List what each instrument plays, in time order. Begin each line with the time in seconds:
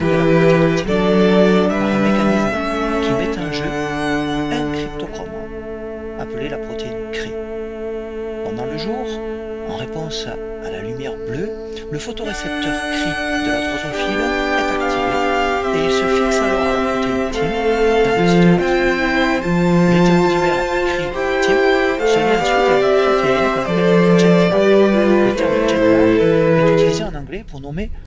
0.00 cello E3, viola E4, violin G4 B4
0.85 cello F#3, viola D4, violin A4 D5
1.69 cello G3, violin B4 E5
2.51 cello A3, viola C#4, violin A4
3.37 cello D3, viola D4, violin F#5
5.05 cello A3, viola C#4, violin E5
12.22 viola D4, cello D4, violin F#5
13.91 cello B3, violin G4 G5
14.80 violin F5
15.61 cello C4, viola C4, violin E5
17.32 cello A3, violin A4 F5
18.17 cello F3, viola F4
18.58 cello C4, violin C5 G5
18.99 viola E4
19.41 cello F3, viola F4, violin A5
20.26 cello F4
21.12 cello E4, viola G4, violin G5
21.98 cello A3, viola A4, violin F5
22.38 cello B3, viola G4, violin D5
22.80 cello C4, violin E5
23.23 violin C5
23.65 cello F3, viola A4, violin D5
24.50 cello G3, viola G4, violin B4
24.93 viola F4
25.34 cello A3, viola E4, violin C5
25.76 cello A2, violin A4
26.18 cello E3, violin B4
26.60 violin G#4